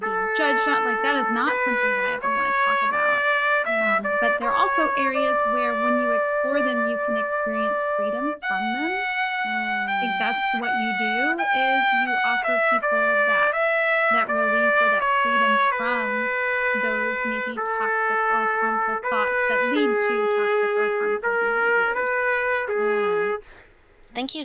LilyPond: \new Staff \with { instrumentName = "trumpet" } { \time 4/4 \tempo 4 = 82 a'2 b'4 cis''4 | d''4 e''8 d''8 cis''4 d''4~ | d''2.~ d''8 fis''8~ | fis''4. g''4 fis''4 g''8~ |
g''8 fis''8 e''8 d''4 e''4 d''8~ | d''8 cis''4 b'2~ b'8 | a'2 b'4 gis'4~ | gis'4 ais'4 b'4 gis'4 | }